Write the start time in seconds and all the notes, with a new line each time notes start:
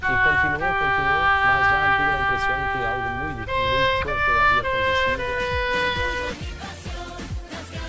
0.01 F#4
0.59 G4
3.47 C5
4.06 D5
4.63 C5
5.18 B4